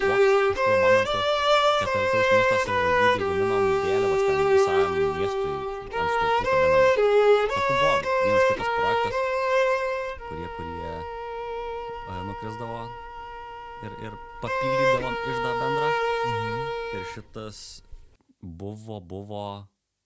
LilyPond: \new Staff \with { instrumentName = "violin" } { \time 4/4 \tempo 4 = 112 g'4 c''4 d''4. c''8~ | c''4 b'4 g'2~ | g'2. ais'4 | c''4 gis'4 cis''4 c''4 |
ais'4 c''2 ais'4~ | ais'1~ | ais'2. c''4 | ais'1 | }